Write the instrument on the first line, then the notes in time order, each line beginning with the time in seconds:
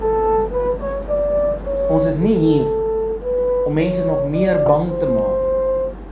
horn
0.00 A4
0.51 B4
0.79 C#5
1.07 D5
1.63 C#5
2.18 A4
3.21 B4
3.77 C#5
4.32 D5
4.87 C5